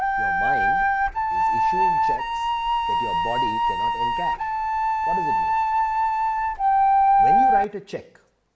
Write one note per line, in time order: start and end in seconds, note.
0.00 1.09 G5
1.14 2.17 A5
2.17 4.35 A#5
4.37 6.56 A5
6.57 7.64 G5